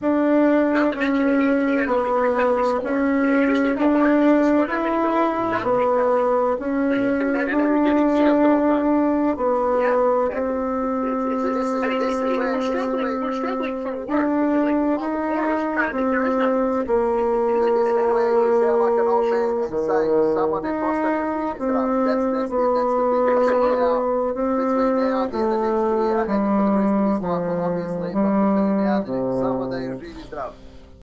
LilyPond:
\new Staff \with { instrumentName = "bassoon" } { \time 4/4 \tempo 4 = 64 d'4 cis'4 b4 cis'4 | d'4 e'4 b4 cis'4 | d'2 b4 c'4~ | c'2. d'4 |
dis'4 c'4 ais2~ | ais4 dis4 dis'4 c'4 | b2 c'4 a4 | g4 f4 g4 c4 | }